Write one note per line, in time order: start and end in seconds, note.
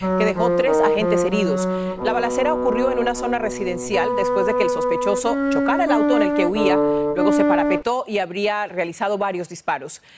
0.01 0.33 F#3
0.34 0.65 F3
0.65 0.98 D#3
0.98 1.30 F3
1.30 1.95 F#3
1.97 3.90 B2
3.90 5.21 B3
5.23 5.85 C#4
5.85 6.50 D4
6.54 7.15 D3
7.15 7.80 D4